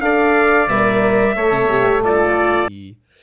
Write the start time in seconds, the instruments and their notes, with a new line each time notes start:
0.00 bassoon D4, horn A4, oboe D5, trumpet F5
0.68 bassoon G3, horn A#4, trumpet E5
1.35 bassoon A3, horn A4, oboe C#5
1.68 horn G4
2.03 horn F4, oboe A4, trumpet D5